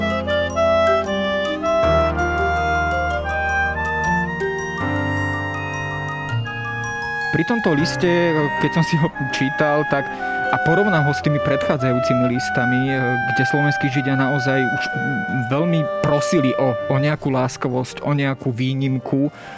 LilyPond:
\new Staff \with { instrumentName = "clarinet" } { \time 4/4 \tempo 4 = 112 e''8 d''8 e''4 d''4 e''4 | f''2 g''4 a''4 | ais''1 | gis''2. ais''4~ |
ais''4 gis''2 fis''4~ | fis''4 d''4 e''4 fis''4 | g''2 fis''2~ | fis''4 d''2. | }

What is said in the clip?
Pri tomto liste, keď som si ho čítal, tak a porovnám ho s tými predchádzajúcimi listami, kde slovenskí židia naozaj už veľmi prosili o, o nejakú láskavosť, o nejakú výnimku,